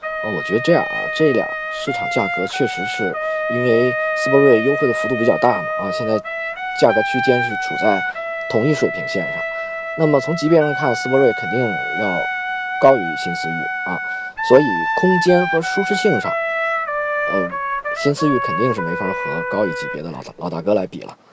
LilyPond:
\new Staff \with { instrumentName = "trumpet" } { \time 4/4 \tempo 4 = 96 dis''2. f''4 | fis''4 dis''2.~ | dis''2 e''8 fis''8 g''4 | fis''4 e''2.~ |
e''4 fis''2.~ | fis''2. a''4~ | a''8 g''8 fis''4 e''4 d''4 | cis''8 d''16 e''16 cis''4 b'2 | }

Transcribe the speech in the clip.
哦，我觉得这样啊，这俩市场价格确实是因为斯铂瑞优惠的幅度比较大嘛。啊，现在价格区间是处在同一水平线上。那么从级别上看，斯铂瑞肯定要高于新思域啊。所以空间和舒适性上，呃，新思域肯定是没法和高一级别的老大老大哥来比了。